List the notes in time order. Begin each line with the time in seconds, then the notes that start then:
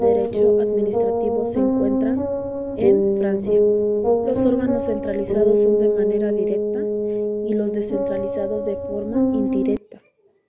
0.00 A#3
0.33 G#3
0.92 A#3
1.54 C4
2.16 C#4
2.81 G3
3.45 G#3
4.03 A#3
4.35 C4
4.66 C#4
5.28 G#3
7.90 C#4
9.13 C4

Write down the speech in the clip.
derecho administrativo se encuentra en Francia. Los órganos centralizados son de manera directa y los descentralizados de forma indirecta.